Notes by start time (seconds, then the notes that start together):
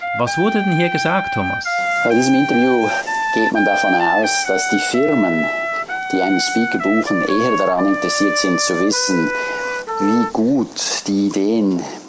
0.00 F5
0.26 G5
1.65 F5
2.10 G5
3.06 A5
3.54 G5
4.00 A5
4.23 G5
4.45 F#5
4.93 E5
5.88 F#5
6.79 E5
7.05 D5
7.28 C#5
7.77 D5
8.91 B4
9.87 A4